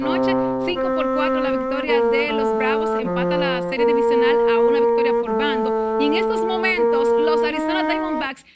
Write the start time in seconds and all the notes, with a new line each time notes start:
0.00 C3
0.74 C4
1.86 A#3
2.27 A3
3.03 F3
3.75 A#3
5.25 A3
6.75 A#3
7.50 D#4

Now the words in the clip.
noche, 5 por 4 la victoria de los Bravos, empata la serie divisional a una victoria por bando. Y en estos momentos, los Arizona Diamondbacks